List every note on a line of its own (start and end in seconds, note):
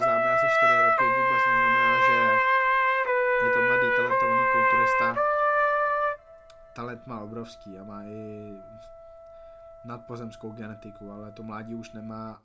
0.00 0.98 E5
0.98 3.05 C5
3.05 4.09 B4
4.09 5.13 C5
5.15 6.17 D5
6.17 12.35 E5